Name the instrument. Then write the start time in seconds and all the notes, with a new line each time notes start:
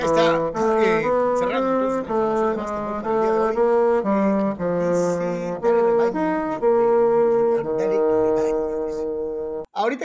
bassoon
0.00 E3
0.53 A3
1.02 B3
1.51 C4
2.08 A3
2.55 G#3
3.03 A3
3.54 A#3
4.03 G3
4.58 F3
5.61 A#3
6.12 D#4
6.60 A#3
7.62 D#3